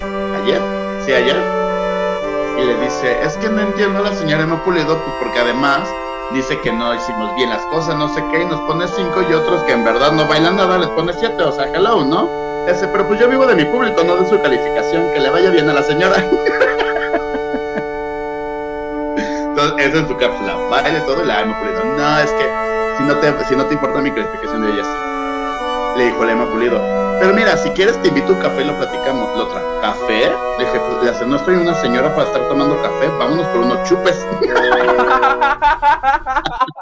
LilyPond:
<<
  \new Staff \with { instrumentName = "violin" } { \time 4/4 \tempo 4 = 54 d''1 | ais''2 a''2 | g''2 fis''2~ | fis''1~ |
fis''2~ fis''16 g''16 fis''8 e''4~ | e''2 fis''2 | e''4 fis''2 dis''4 | e''4 dis''8 cis''4. b'4 | }
  \new Staff \with { instrumentName = "viola" } { \time 4/4 b'4 a'8 b'8 c''4 b'4 | c''2. d''4~ | d''4 cis''4 a'2~ | a'1~ |
a'2 b'4 cis''4~ | cis''2 d''4. cis''8 | b'4 ais'4 b'2~ | b'8 ais'8 b'4. ais'8 fis'4 | }
  \new Staff \with { instrumentName = "trombone" } { \time 4/4 g'4 a'4 g'8 fis'8 g'4~ | g'2 f'2 | e'8 d'8 e'4 d'2~ | d'1~ |
d'2. a'4~ | a'2. d'4 | b4 cis'4 dis'8 e'8 fis'4 | e'8 fis'8 gis'4 fis'8. e'16 dis'4 | }
  \new Staff \with { instrumentName = "bassoon" } { \time 4/4 g4 fis4 d4 g4 | e'2 f'4 d'4 | ais4 a4 d2~ | d1~ |
d4 d'4 b4 a4~ | a2 d'8 cis'8 b8 a8 | g4 fis4 b4. a8 | gis8 fis8 e4 fis4 b,4 | }
>>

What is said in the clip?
ayer, sí, ayer, y le dice, es que no entiendo a la señora Emma Pulido, pues porque además dice que no hicimos bien las cosas, no sé qué, y nos pone cinco y otros que en verdad no bailan nada, les pone siete, o sea, hello, ¿no? Ese, pero pues yo vivo de mi público, no de su calificación, que le vaya bien a la señora. Entonces, eso en su cápsula, baile todo y la Emma Pulido, no, es que si no te, si no te importa mi calificación de ella, sí. Le dijo la Emma Pulido, pero mira, si quieres te invito a un café y lo platicamos. La otra, ¿café? Le dije, pues le hace, no estoy una señora para estar tomando café, vámonos por unos chupes.